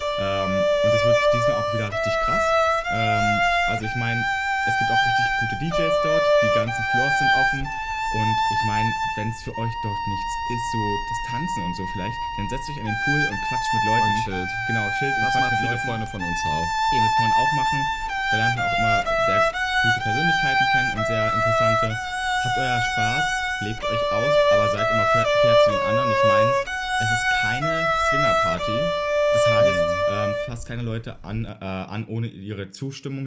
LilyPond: \new Staff \with { instrumentName = "violin" } { \time 4/4 \tempo 4 = 63 d''2 e''4 f''4 | g''2 d''4 g''4 | a''2 ais''2~ | ais''4. g''8 a''4 g''4~ |
g''4 a''2 g''8 f''8 | e''8 fis''8 g''4 e''4 fis''4~ | fis''4 d''4 e''8 d''8 cis''4 | fis''4 e''4 d''2 | }